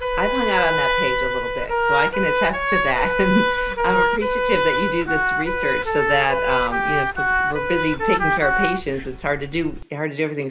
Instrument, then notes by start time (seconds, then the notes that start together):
oboe
0.00 B4
1.69 A#4
2.12 B4
2.52 C#5
2.95 B4
3.76 A#4
4.21 B4
5.06 F#4
5.44 B4
5.85 A4
6.29 B4
6.70 G4
7.15 F#4
7.54 B4
7.99 A4
8.19 G4
8.39 F#4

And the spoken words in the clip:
I've hung out on that page a little bit, so I can attest to that. And I'm appreciative that you do this research so that um, you know, so we're busy taking care of patients. It's hard to do hard to do everything.